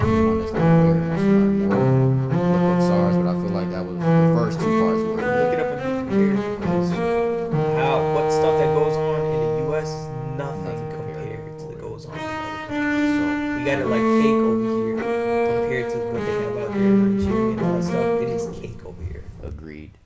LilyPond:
\new Staff \with { instrumentName = "double bass" } { \time 4/4 \tempo 4 = 104 a4 e4 g4 c4 | f2. e4 | a4 b4 c'8 g8 gis8 f8 | ais4 dis2.~ |
dis1~ | dis4 dis'4 d'2 | a2 ais2 | gis4 g4 a8 f8 ais4 | }